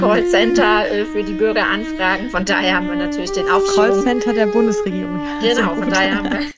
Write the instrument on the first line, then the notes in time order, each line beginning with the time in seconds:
viola
0.00 F4
0.83 D#4
2.47 D4
3.26 G4
4.05 G#4
4.89 D4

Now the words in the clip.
Callcenter äh, für die Bürgeranfragen. Von daher haben wir natürlich den Aufschwung. Callcenter der Bundesregierung. Ja, genau, von daher, haben wir,